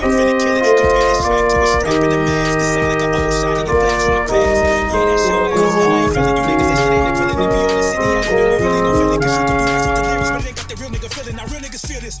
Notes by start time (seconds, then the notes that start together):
0.00 C4 G4 C5 D#5
0.59 A3 F4
1.23 A#3 A#4 D5
1.83 D#3 G4 D#5
3.67 A#3 F4 D5
4.27 G3 D#4 D#5
4.91 G#3 G#4 C5
5.22 F#3
5.49 F3 G#3 C#5
5.83 D#3
6.14 C#3 C#4 F5
6.43 D#3 F#4
6.71 C#3 G#4
7.03 F4
7.34 F#3 A#4 D#5
7.94 G#3 C4 G#4
8.29 F#3 A#3
8.58 F3 C4
8.88 D#3
9.17 C#3 C#4 F5